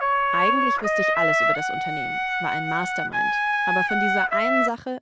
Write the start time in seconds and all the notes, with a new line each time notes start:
0.00 C#5
0.83 D#5
1.15 E5
1.54 F#5
3.12 G#5
3.89 F#5
4.30 E5